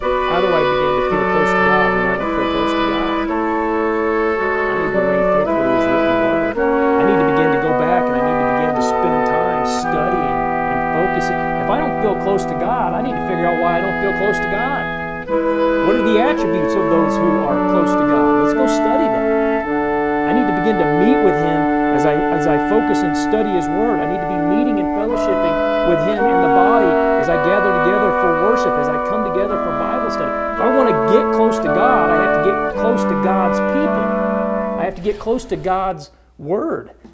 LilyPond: <<
  \new Staff \with { instrumentName = "flute" } { \time 4/4 \tempo 4 = 55 d''2. cis''4~ | cis''8 d''8 e''4 cis''4 dis''4~ | dis''4 e''2.~ | e''2 b'4 cis''4 |
d''4 e''4 fis''2~ | fis''2. e''4 | fis''8 e''8 d''2. | cis''4 d''4 b'2 | }
  \new Staff \with { instrumentName = "oboe" } { \time 4/4 b'4 a'4 b'4 a'4~ | a'4 b'4 fis'4. g'8 | a'4 g'2. | gis'2 b'4 a'4~ |
a'1~ | a'2. b'4 | fis'2. e'4~ | e'4 fis'4 d'2 | }
  \new Staff \with { instrumentName = "clarinet" } { \time 4/4 fis'2 e'2 | fis'4 e'4 cis'4 b4~ | b1~ | b2 e'2 |
d'4. cis'8 d'2~ | d'1 | cis'4 b2. | a2 g4 a4 | }
  \new Staff \with { instrumentName = "bassoon" } { \time 4/4 b4 fis4 gis4 a4 | gis8 fis8 gis4 ais4 b4 | b,4 e2.~ | e2 gis4 a8 g8 |
fis8 d8 a4 d2~ | d2 d'4 gis4 | ais4 b2 gis4 | a4 d4 g2 | }
>>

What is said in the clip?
How do I begin to feel close to God when I don't feel close to God? I need to remain faithful to His written word. I need to begin to go back and I need to begin to spend time studying and focusing. If I don't feel close to God, I need to figure out why I don't feel close to God. What are the attributes of those who are close to God? Let's go study that. I need to begin to meet with Him as I, as I focus and study His Word. I need to be meeting and fellowshipping with Him and the body as I gather together for worship, as I come together for Bible study. If I want to get close to God, I have to get close to God's people. I have to get close to God's Word.